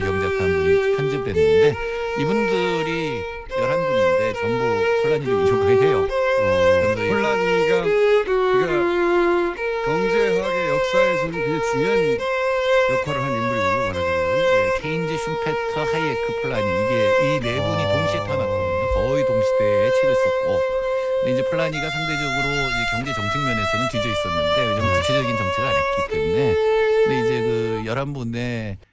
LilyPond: \new Staff \with { instrumentName = "violin" } { \time 4/4 \tempo 4 = 69 g'4. a'8 ais'2 | c''4 ais'4 g'4 c''4 | ais'4 gis'8 fis'8 f'4 ais'4 | c''4 ais'4 c''4 cis''4 |
c''4 ais'2 c''4 | d''4 c''2.~ | c''4 f''4. e''4 d''8~ | d''8 cis''16 d''16 cis''4 a'2 | }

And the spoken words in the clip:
경제학하는 분이 편집을 했는데 이분들이 11분인데 전부 폴라니를 인용해요. 어, 그러면서 폴라니가 그러니까 경제학의 역사에서는 굉장히 중요한 역할을 한 인물이군요 말하자면 예, 케인즈, 슘페터, 하이에크, 폴라니 이게 이네 분이 어. 동시에 태어났거든요. 거의 동시대에 책을 썼고. 근데 이제 폴라니가 상대적으로 이제 경제 정책 면에서는 뒤져 있었는데 왜냐하면 네. 구체적인 정책을 안 했기 때문에. 근데 이제 그 11분의